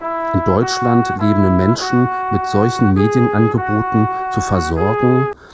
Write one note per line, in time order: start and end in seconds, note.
0.00 0.59 E4
0.60 1.19 F#4
1.19 1.78 E4
1.79 2.96 F#4
2.96 3.55 G#4
3.56 4.75 F#4
4.76 5.33 G#4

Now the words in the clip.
In Deutschland lebende Menschen mit solchen Medienangeboten zu versorgen,